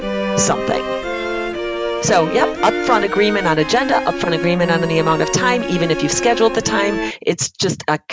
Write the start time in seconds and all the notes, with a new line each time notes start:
0.00 G3 G4 B4 D5
0.49 C4 C5 D#5
1.02 A3 F4 F5
1.53 A#3 A#4 D5
2.05 C4 D#4 D#5
2.29 A4
2.55 D4 F4 A#4 F5
3.06 D#4 F#5
3.56 C4 C5 G#5
4.08 C#4 F4 C#5
4.56 F#3 F#4 A#5
4.84 G#3
5.12 A#3
5.35 F#3
5.58 C#4 F4 G#5
6.11 C4
6.62 A3 E4 A5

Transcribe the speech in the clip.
something. So, yep, upfront agreement on agenda, upfront agreement on the amount of time, even if you've scheduled the time. It's just a,